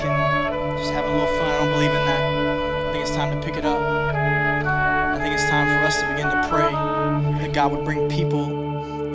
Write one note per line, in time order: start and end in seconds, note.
0.00 0.51 C#5
0.51 3.61 B4
3.62 4.13 A#4
4.13 4.64 G#4
4.64 5.16 F#4
5.18 6.21 G#4
6.21 6.47 F#4
6.49 6.70 E4
6.70 7.22 D#4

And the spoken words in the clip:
and just having a little fun. I don't believe in that. I think it's time to pick it up. I think it's time for us to begin to pray that God would bring people